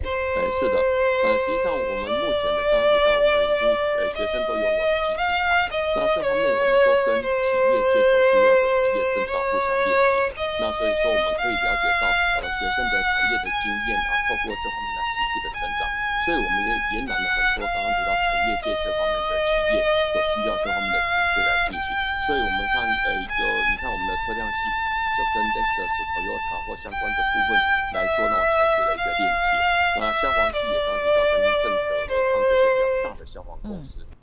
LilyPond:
\new Staff \with { instrumentName = "violin" } { \time 4/4 \tempo 4 = 58 c''2 d''2 | dis''4 f''8 dis''8 cis''4 c''4~ | c''4 cis''4 dis''4 f''4 | fis''4 gis''4 ais''4 gis''4~ |
gis''8 fis''8 f''4 dis''2 | f''4 g''4. gis''8 a''4~ | a''2 g''4 e''4 | f''4 e''8 d''4. c''4 | }